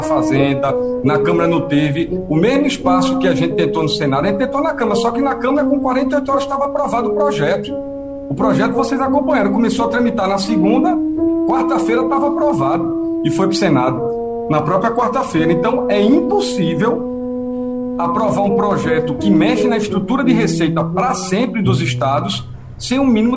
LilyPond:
\new Staff \with { instrumentName = "tuba" } { \time 4/4 \tempo 4 = 86 dis'8 cis'8 b8 gis8 cis'4 fis4 | c'4 gis4 cis'4 ais4 | c'4 cis'4 gis4 cis'4 | c'8 ais8 c'4 cis'4 dis'4 |
e'1 | ais2 b2~ | b2~ b8 ais8 b8 dis'8 | gis8 fis8 e4 fis4 b,4 | }